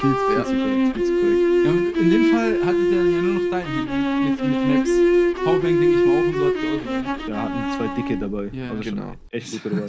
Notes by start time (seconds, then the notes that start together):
0.00 G4
0.43 C4
0.96 F4
1.94 E4
2.39 F4
3.65 D#4
3.86 C#4
4.38 C4
4.84 F4
5.36 F#4
5.61 F4
6.33 F#4
6.55 D#4
6.85 C4
7.04 C#4
7.19 D#4
7.31 C#4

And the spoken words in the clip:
Viel, viel Ja. zu korrekt, viel zu korrekt. Ja, in dem Fall hattet ihr dann ja nur noch dein Handy mit, mit Maps. Powerbank denke ich mal auch und so hattet ihr auch dabei, ne? Ja, hatten zwei dicke dabei. Ja, also schon genau. echt gute dabei.